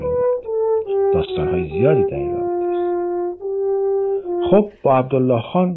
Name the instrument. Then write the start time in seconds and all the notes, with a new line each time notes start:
horn
0.00 B4
0.44 A4
0.85 G4
1.26 F#4
1.70 G4
2.11 F4
3.40 G4
4.23 F4